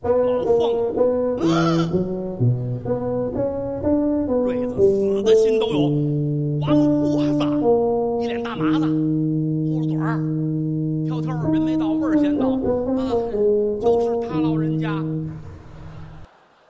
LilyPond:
\new Staff \with { instrumentName = "tuba" } { \time 4/4 \tempo 4 = 126 b4 ais4 b4 e4 | fis4 b,4 b4 cis'4 | d'4 b4 g4 a4 | d2 d'2 |
ais2 dis2~ | dis1 | dis'4. d'8 c'8 b8 c'8 ais8 | gis4 ais4 dis2 | }